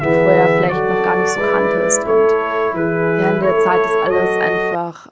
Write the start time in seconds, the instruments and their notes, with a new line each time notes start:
0.00 tuba E3, trombone B3, horn G#4, trumpet E5
0.68 tuba F#3, trombone F#4, horn A4, trumpet D5
1.36 tuba G#3, trombone E4, horn B4
2.04 tuba A3, horn A4, trumpet C#5
2.73 tuba E3, horn G#4, trumpet B4
3.41 tuba A3, horn A4, trumpet C#5
4.09 tuba F#3, trombone F#4, trumpet D#5